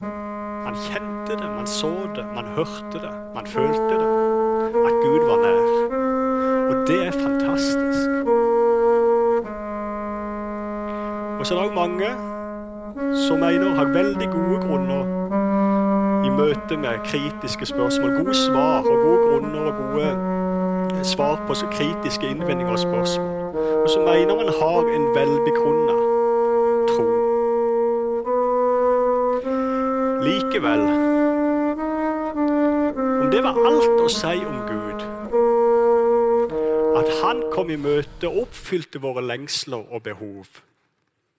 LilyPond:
\new Staff \with { instrumentName = "bassoon" } { \time 4/4 \tempo 4 = 51 gis2. a4 | ais4 c'4 cis'4 ais4 | gis2. cis'4 | fis4 g4 gis4 cis'8 c'8 |
ais8 gis8 fis4 gis4 f4 | dis4 ais2. | b4 c'4 d'4 dis'8 d'8 | c'8 ais8 gis4 ais4 dis4 | }